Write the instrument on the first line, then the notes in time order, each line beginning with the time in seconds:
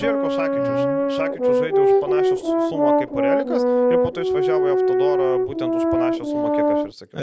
horn
0.00 C#4
1.37 B3
1.69 G4
2.06 F#4
2.43 E4
2.72 D4
3.10 C#4
3.43 B3
4.13 F#4
5.51 E4
6.21 D4